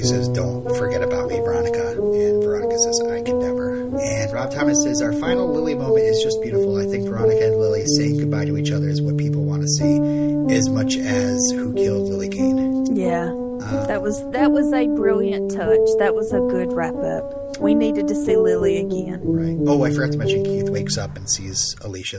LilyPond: \new Staff \with { instrumentName = "tuba" } { \time 4/4 \tempo 4 = 92 b,4 b4 ais4 gis4 | ais4 b4 cis'4 d'4 | b4 a4 g4 a4 | d2. d'4 |
c'4 b4 g4 c'4 | b4 cis'4 d'4 g4 | a4 b4 cis'4 d'4 | a8 g8 fis8 e8 d4 g4 | }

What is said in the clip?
says, "Don't forget about me, Veronica." And Veronica says, "I could never." And Rob Thomas says, "Our final Lily moment is just beautiful. I think Veronica and Lily saying goodbye to each other is what people want to see, as much as who killed Lily Kane." Yeah, Um, that was that was a brilliant touch. That was a good wrap up. We needed to see Lily again. Right. Oh, I forgot to mention Keith wakes up and sees Alicia